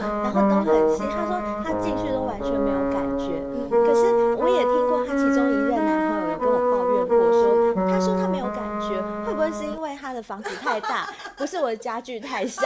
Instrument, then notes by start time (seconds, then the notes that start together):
bassoon
0.00 G#3
0.32 G3
0.64 D#3
0.97 G#3
1.67 G#2
2.38 C#3
3.70 A#3
4.39 B3
5.06 C#4
5.74 D#4
6.38 B3
7.08 A#3
7.74 F#3
8.41 G#3